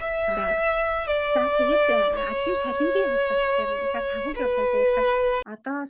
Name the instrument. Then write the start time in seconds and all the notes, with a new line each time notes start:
violin
0.00 E5
1.07 D5
2.16 C#5
4.35 B4